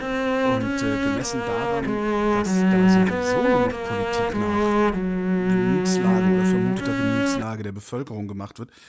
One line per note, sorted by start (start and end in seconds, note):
0.00 0.61 C4
0.61 1.21 C#4
1.21 1.83 A#3
1.85 2.45 G#3
2.45 3.07 F#3
3.09 3.70 B3
3.70 4.32 A#3
4.32 4.93 G#3
4.93 6.79 F#3
6.80 7.41 C#4